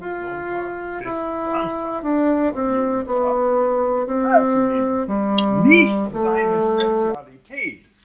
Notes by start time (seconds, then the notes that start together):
0.00 F4
1.04 E4
2.02 D4
2.54 C4
3.06 B3
4.06 C4
5.07 G3
6.13 A3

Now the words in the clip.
Montag bis Samstag auf jeden Fall, teilzunehmen. nicht seine Spezialität,